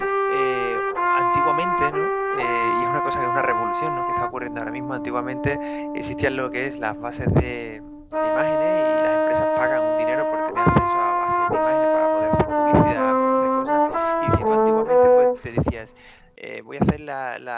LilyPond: \new Staff \with { instrumentName = "trombone" } { \time 4/4 \tempo 4 = 125 g'2 f'2 | g'4 f'2.~ | f'4 d'2.~ | d'1~ |
d'4 dis'2.~ | dis'2 f'2 | dis'2 d'4 c'4~ | c'8 d'8 e'4 a4 b4 | }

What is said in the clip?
eh, antiguamente, ¿no? Eh, y es una cosa que es una revolución, ¿no? Que está ocurriendo ahora mismo. Antiguamente existían lo que es las bases de, de imágenes y las empresas pagan un dinero por tener acceso a bases de imágenes para poder hacer publicidad, para hacer cosas. Y si tú antiguamente pues te decías, eh, voy a hacer la,